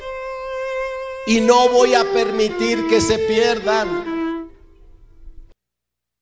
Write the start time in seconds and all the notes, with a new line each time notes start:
0.00 C5
1.36 B4
1.78 G4
2.49 F4
2.71 E4
3.15 A4
3.62 G4
3.83 F4
4.04 E4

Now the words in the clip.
Y no voy a permitir que se pierdan.